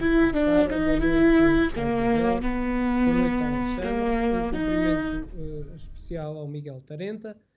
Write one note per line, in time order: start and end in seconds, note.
0.00 0.34 E4
0.34 0.68 D4
0.70 1.00 D#4
1.00 1.70 E4
1.75 2.42 A#3
2.42 3.81 B3
3.83 4.53 A#3
4.53 5.22 D#4